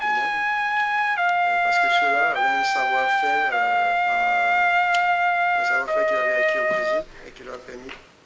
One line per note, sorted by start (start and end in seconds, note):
0.00 1.17 G#5
1.17 2.34 F5
2.35 3.51 G5
3.51 5.86 F5
5.87 7.04 D#5